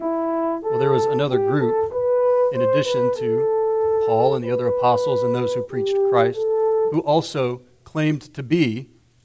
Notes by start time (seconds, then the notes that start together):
0.00 E4
0.62 A4
1.29 G4
1.59 A4
1.91 B4
2.53 C5
2.84 B4
3.15 A4
4.42 B4
5.70 G4
6.33 A4